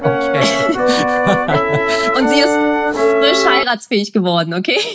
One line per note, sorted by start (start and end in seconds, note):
0.00 0.75 A#3
0.00 0.73 C#4
0.00 0.74 C#5
0.00 0.37 F#5
0.37 0.73 E5
0.73 1.49 B3
0.73 1.46 F#4
0.73 1.48 B4
0.73 1.48 D5
1.48 2.21 C#4
1.48 2.20 E4
1.48 3.32 A4
1.48 2.21 E5
2.20 2.94 D4
2.20 2.95 D4
2.20 2.94 F#5
2.95 3.63 A3
2.95 3.63 C#4
2.95 3.63 E5
3.32 3.63 G4